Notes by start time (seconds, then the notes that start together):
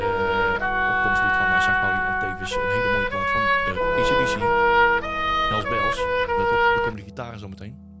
0.00 A#4
0.59 F#4
2.51 B4
3.10 C#5
3.75 B4
4.40 A#4
5.02 D#5
5.64 C#5
5.96 B4
6.27 A#4